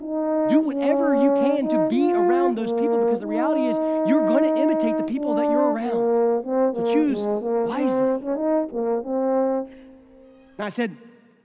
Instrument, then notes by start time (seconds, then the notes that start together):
horn
0.00 D#4
0.65 C#4
1.60 D#4
1.90 F4
2.56 A#3
3.20 D#4
5.14 D4
5.80 A#3
6.43 C4
6.73 A#3
7.09 G#3
7.40 A#3
7.72 C4
8.21 C#4
8.35 D#4
8.72 A#3
9.02 C4